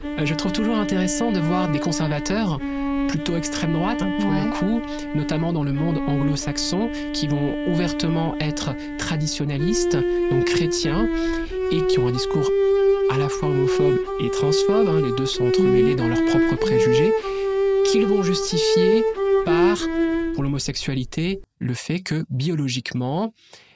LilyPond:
\new Staff \with { instrumentName = "viola" } { \time 4/4 \tempo 4 = 94 d'1 | cis'4 d'2.~ | d'4 cis'4 d'2~ | d'2. f'4~ |
f'4 e'4 fis'4 g'4~ | g'4 fis'4 g'2 | fis'4 e'4 a'4 g'4~ | g'4 a'4 g'8 f'8 e'4 | }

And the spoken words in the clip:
Euh, Je trouve toujours intéressant de voir des conservateurs plutôt extrême droite hein, pour Ouais. le coup, notamment dans le monde anglo-saxon, qui vont ouvertement être traditionnalistes, donc chrétiens, et qui ont un discours à la fois homophobe et transphobe, hein, les deux sont entremêlés dans leurs propres préjugés, qu'ils vont justifier par, pour l'homosexualité, le fait que biologiquement,